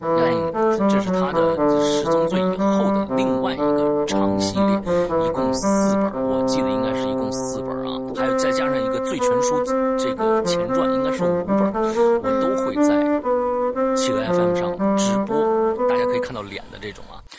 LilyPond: \new Staff \with { instrumentName = "bassoon" } { \time 4/4 \tempo 4 = 118 e4 a8 g8 fis8 e8 d4 | e8 fis8 g4 c4 d4 | g,4 g8 f8 e8 c8 g4 | c1 |
c'2 b4 c'4 | a8 f8 c'4 f8 g8 a8 ais8 | c'4 d'4 b4 c'4 | f4 g4 a4 b4 | }